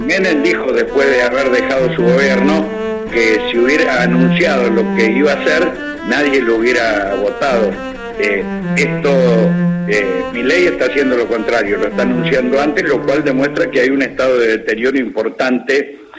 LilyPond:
\new Staff \with { instrumentName = "cello" } { \time 4/4 \tempo 4 = 136 a2 b4 c'4 | e8 f8 g4 a4 b4 | c'4 f4 g2 | c'4 d'8 e'8 c'8 f'8 e'8 d'8 |
c'8 ais8 g8 c'8 ais8 a8 g8 f8 | e8 f2 c'4 cis'8~ | cis'8 d'4 ais4 a8 g8 e8 | a4 d2. | }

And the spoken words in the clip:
Menem dijo después de haber dejado su gobierno que si hubiera anunciado lo que iba a hacer, nadie lo hubiera votado. Eh, esto, eh, mi ley está haciendo lo contrario, lo está anunciando antes, lo cual demuestra que hay un estado de deterioro importante